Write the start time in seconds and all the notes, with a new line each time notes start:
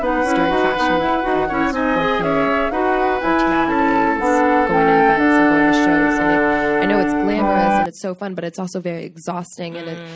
0.00 B3 D#4 B4 F#5
0.24 C#4 E4
0.47 D#4 F#4
0.75 B3 D#4
0.98 E4
1.22 D#4 F#4
1.48 C#4 E4 C#5
1.71 C4 D#4 D#5 G#5
1.98 G#4
2.19 C#4 C#5 E5
2.70 D#4 F#4 B4 F#5
3.20 E4 G#5
3.67 C#4 A4 A5
4.18 B3 D4 F#5
4.66 A3 C#4 G5
5.15 D4 F#5
6.15 D3
7.35 G3 B4 G5